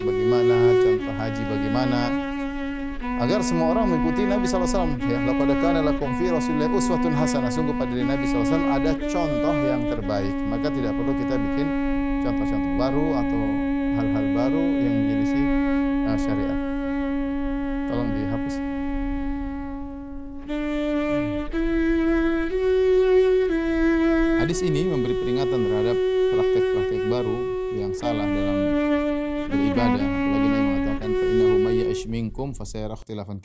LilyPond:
\new Staff \with { instrumentName = "viola" } { \time 4/4 \tempo 4 = 60 fis'4 cis'2 b4~ | b4 cis'4 b2 | cis'4 d'4 cis'2~ | cis'1~ |
cis'1~ | cis'8 d'4 e'4 fis'4 e'8~ | e'8 fis'2.~ fis'8 | d'4. cis'16 b16 cis'4 fis'4 | }